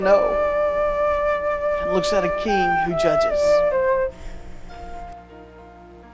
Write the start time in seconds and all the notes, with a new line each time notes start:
0.00 D5
2.47 G5
2.90 E5
3.30 D5
3.71 C5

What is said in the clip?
no and looks at a king who judges.